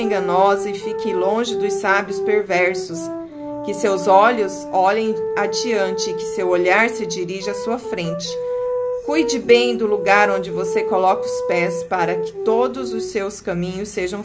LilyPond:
\new Staff \with { instrumentName = "horn" } { \time 4/4 \tempo 4 = 146 g'2 a'4. g'8~ | g'8 fis'8 g'4 fis'4 e'4 | d'1 | a'1~ |
a'2 b'4 a'8 d''8 | b'2 ais'4 fis'4 | b'4. a'4. b'4~ | b'4 a'4 g'4 fis'4 | }